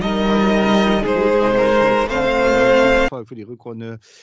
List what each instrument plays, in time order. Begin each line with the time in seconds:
0.00 cello G3, viola D#4, violin A#4 D#5
1.02 cello G#3, violin G#4 C5
1.56 violin A#4
2.07 cello A3, viola C4, violin C5 F5